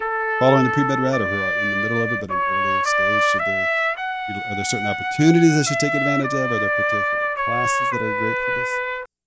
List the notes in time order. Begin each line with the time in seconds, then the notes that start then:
0.00 A4
1.12 D5
2.29 C#5
2.85 D5
3.39 E5
3.96 F#5
5.66 E5
6.23 D5
7.36 C#5
7.91 B4